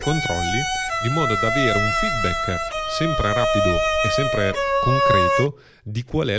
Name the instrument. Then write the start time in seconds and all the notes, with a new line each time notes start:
violin
0.02 F#5
0.88 E5
2.71 D#5
4.55 C#5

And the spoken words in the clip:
controlli, di modo da avere un feedback sempre rapido e sempre concreto di qual è